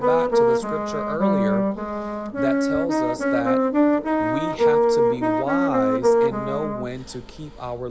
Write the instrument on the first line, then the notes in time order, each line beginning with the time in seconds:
bassoon
0.00 B3
0.31 A#3
0.62 G#3
1.18 G3
1.75 G#3
2.32 C#4
2.88 D#4
3.19 C#4
3.44 C4
3.72 D4
4.04 D#4
4.58 A#3
5.21 D#4
5.45 C#4
5.71 C4
6.02 A#3
6.30 G#3